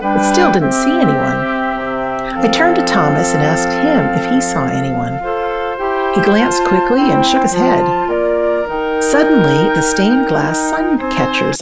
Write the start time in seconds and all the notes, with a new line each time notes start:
0.00 G3 D4 B4 G5
0.57 C4 G4 E5
1.74 C3
2.34 F3 A4 F5
5.19 F4 A4 C5
5.78 E4 G4 G5
6.36 F4 A5
6.95 C4 E4 G5
7.50 F3 F4 A5
8.06 A#3 A#4 D5
8.65 D#3 D#4 G5
10.41 D#4
10.97 C4 C5 G#5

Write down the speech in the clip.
but still didn't see anyone. I turned to Thomas and asked him if he saw anyone. He glanced quickly and shook his head. Suddenly, the stained glass sun catchers